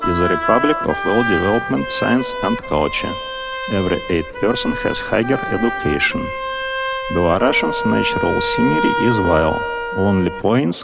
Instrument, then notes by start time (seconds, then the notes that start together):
oboe
0.00 E4
0.87 G4
1.75 C5
2.17 B4
2.62 C5
4.33 B4
5.21 G4
6.10 C5
7.38 A#4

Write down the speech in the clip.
is a republic of well development, science and culture. Every eighth person has higher education. Belarusian's natural scenery is wild, only plains